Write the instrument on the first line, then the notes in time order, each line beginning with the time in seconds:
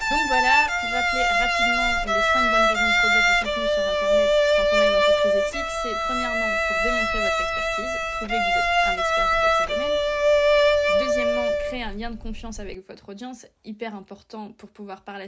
violin
0.00 A5
0.68 F5
2.07 E5
2.74 F5
3.45 D5
5.52 E5
8.29 F5
8.97 E5
9.68 D5